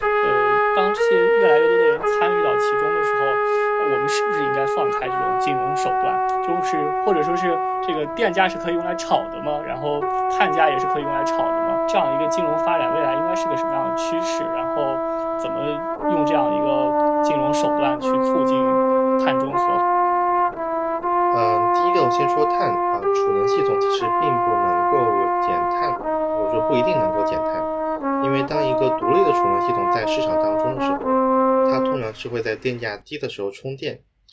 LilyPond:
\new Staff \with { instrumentName = "trombone" } { \time 4/4 \tempo 4 = 60 gis'4 ais'4 gis'2~ | gis'4 fis'2. | e'2 fis'4 e'4~ | e'1 |
d'2 c'4. f'8~ | f'8 e'8 f'2 g'4 | f'2 dis'2 | cis'8 dis'8 f'4 dis'8. cis'16 c'4 | }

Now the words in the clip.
呃，当这些越来越多的人参与到其中的时候，我们是不是应该放开这种金融手段？就是或者说是这个电价是可以用来炒的吗？然后碳价也是可以用来炒的吗？这样一个金融发展未来应该是个什么样的趋势？然后怎么用这样一个金融手段去促进碳中和？嗯，第一个我先说碳啊，储能系统其实并不能够减碳。或者说不一定能够减碳，因为当一个独立的储能系统在市场当中的时候，它通常是会在电价低的时候充电。